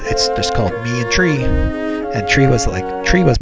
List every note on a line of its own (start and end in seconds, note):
0.00 0.68 A3
0.00 0.67 C4
0.00 0.68 C5
0.00 0.69 F5
0.68 1.34 A#3
0.68 1.37 F4
0.68 1.69 A#4
0.68 1.36 C#5
1.37 2.00 C4
1.37 2.03 D#4
1.37 2.02 D#5
1.70 2.68 G#4
2.00 2.67 C#4
2.00 3.35 C#4
2.00 2.68 F5
2.68 3.35 F#3
2.68 3.34 A#4
2.68 3.02 F#5
3.04 3.35 F5